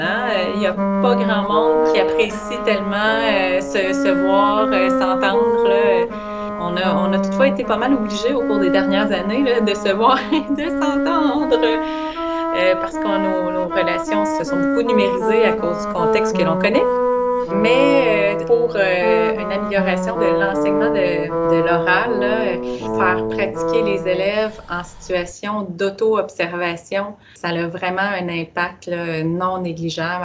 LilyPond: \new Staff \with { instrumentName = "bassoon" } { \time 4/4 \tempo 4 = 79 gis4 g4 dis4 gis4 | cis4 cis'4 c'4 ais4 | gis4 g4 gis4 cis'4 | gis2 cis'4 dis'4 |
e'4 dis'4 e'8 dis'8 cis'8 b8 | a8 gis8 a8 fis8 b4 e4~ | e4 a8 gis8 fis8 e8 d4 | e4 b,4 a,4 e4 | }